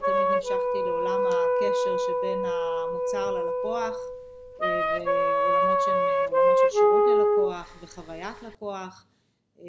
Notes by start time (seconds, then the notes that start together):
0.00 C#5
0.42 B4
4.59 D#5
5.03 C#5
6.30 C5
6.71 G#4